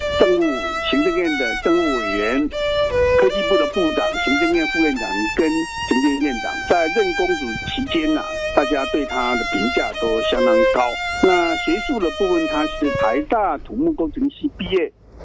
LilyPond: \new Staff \with { instrumentName = "violin" } { \time 4/4 \tempo 4 = 145 d''4 e''2 fis''4 | e''2 d''4 b'4 | d''4 dis''4 f''4 g''4 | a''4 ais''2 g''4~ |
g''2. dis''4~ | dis''2 f''2 | dis''4 c''4 f''2~ | f''4 dis''2 cis''4 | }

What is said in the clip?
政务行政院的政务委员。科技部的部长、行政院副院长跟行政院长在任公主期间呢，大家对他的评价都相当高。那学术的部分，他是台大土木工程系毕业，